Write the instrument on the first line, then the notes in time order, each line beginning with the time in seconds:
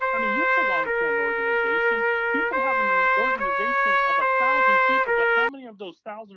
trumpet
0.00 C5
0.85 A#4
2.52 C5
3.38 C#5
4.21 C5
5.06 A#4